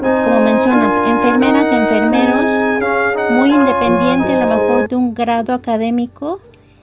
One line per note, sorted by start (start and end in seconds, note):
0.00 0.70 C4
0.00 0.70 D#4
0.00 0.71 C5
0.00 1.40 G#5
0.70 1.42 D4
0.70 1.40 F4
0.70 2.11 A#4
1.40 2.80 D#4
1.40 2.10 D#4
1.40 2.10 F#5
2.10 2.78 C4
2.10 3.48 G#4
2.10 2.80 G#5
2.78 3.83 C#4
2.78 3.14 C#4
2.78 3.15 F5
3.14 3.48 D#4
3.14 3.49 F#5
3.48 4.18 F4
3.48 4.17 C#5
3.48 4.86 G#5
3.86 4.21 F3
4.18 4.54 F#3
4.18 4.86 D#4
4.18 4.86 C5
4.54 4.86 G#3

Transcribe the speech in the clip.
como mencionas, enfermeras, enfermeros, muy independiente a lo mejor de un grado académico,